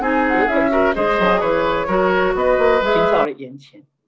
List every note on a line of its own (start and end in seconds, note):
0.00 0.47 C4
0.00 0.47 D#4
0.00 0.70 G#4
0.00 0.25 G#5
0.27 0.47 F#5
0.47 0.94 C#4
0.47 0.69 E4
0.47 0.94 E5
0.69 0.92 F#4
0.69 0.94 A#4
0.94 1.19 G#3
0.94 1.87 G#4
0.94 1.40 C5
0.94 1.40 D#5
1.19 1.41 F#3
1.40 1.87 E3
1.40 1.86 B4
1.40 2.33 C#5
1.87 2.34 F#3
1.87 2.80 F#4
1.87 2.34 A#4
2.34 2.58 B3
2.34 3.25 B4
2.34 2.83 D#5
2.58 2.81 A#3
2.81 3.25 G#3
2.81 3.25 G#4
2.81 3.25 E5